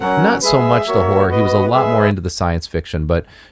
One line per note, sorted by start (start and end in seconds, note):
0.00 0.42 F#3
0.00 0.42 C#4
0.00 0.40 A#4
0.00 0.42 F#5
0.40 0.84 G#3
0.40 0.84 G#4
0.40 0.82 B4
0.40 1.29 E5
0.84 1.28 A#3
0.84 1.70 F#4
0.84 1.29 C#5
1.28 1.71 B3
1.28 2.11 B4
1.28 1.71 D#5
1.71 2.11 G#3
1.71 2.11 G#4
1.71 2.11 E5